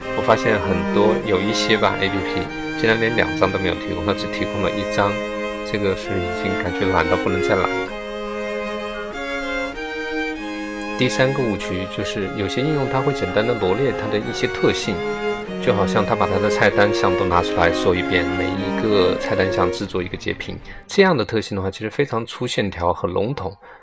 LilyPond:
<<
  \new Staff \with { instrumentName = "violin" } { \time 4/4 \tempo 4 = 97 dis''2 f''2 | g''2 dis''2~ | dis''4.~ dis''16 f''4 fis''4 f''16~ | f''8. dis''2 f''4 g''16~ |
g''8. gis''2 dis''4 f''16~ | f''2. fis''4 | f''4 dis''2 cis''4 | dis''4 f''4 dis''4 cis''4 | }
  \new Staff \with { instrumentName = "violin" } { \time 4/4 c''4 ais'4 c''4 ais'4~ | ais'2 c''2~ | c''2~ c''8. ais'4 gis'16~ | gis'16 ais'8 c''2 cis''8 c''8 ais'16~ |
ais'8. c''2. cis''16~ | cis''1~ | cis''2 c''4 ais'4 | gis'8 fis'8 f'4 ais'8 c''4 ais'8 | }
  \new Staff \with { instrumentName = "viola" } { \time 4/4 g'4. f'8 dis'4 d'4 | dis'1~ | dis'4.~ dis'16 f'8 dis'8 cis'8 dis'8 f'16~ | f'16 fis'8 gis'2. dis'16~ |
dis'2~ dis'8. gis'4~ gis'16~ | gis'2. fis'4 | gis'4 ais'4 gis'4 f'4 | dis'4 cis'4. c'8 cis'16 dis'16 f'8 | }
  \new Staff \with { instrumentName = "cello" } { \time 4/4 c'4 g4 gis4 ais4 | dis2 gis2~ | gis4.~ gis16 a4 ais8 c'8 cis'16~ | cis'8. gis2 cis'4 dis'16~ |
dis'8. gis2. cis'16~ | cis'2 c'4 ais4 | gis4 fis4 gis4 ais4 | c'4 cis'4 g8 a8 ais4 | }
>>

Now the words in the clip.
我发现很多有一些吧 APP 竟然连两张都没有提供，它只提供了一张，这个是已经感觉懒到不能再懒了。第三个误区就是有些应用它会简单的罗列它的一些特性。就好像他把他的菜单项都拿出来说一遍，每一个菜单项制作一个截屏，这样的特性的话，其实非常粗线条和笼统，